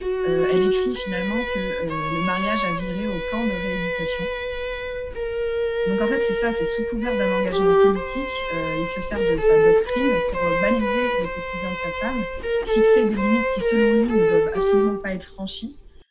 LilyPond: \new Staff \with { instrumentName = "viola" } { \time 4/4 \tempo 4 = 128 fis'2 b'2 | cis''2 b'2~ | b'2. ais'4~ | ais'2. b'4 |
g'4 c''2~ c''8 ais'8 | a'4 b'4 c''4 b'4 | c''2~ c''8 ais'8 a'4 | c''4 ais'4 a'4 g'4 | }